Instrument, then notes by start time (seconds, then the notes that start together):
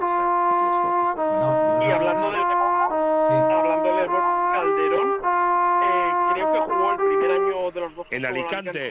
trombone
0.00 F4
1.16 D#4
2.33 F4
2.89 D#4
4.06 F4
4.61 G4
5.23 F4
6.38 D#4
6.69 F4
6.98 G4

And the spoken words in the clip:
O sea, que tampoco- Bueno, yo no Y hablando del Lebono, Sí, hablando del Lebono, Calderón, eh, creo que jugó el primer año de los dos. En Alicante.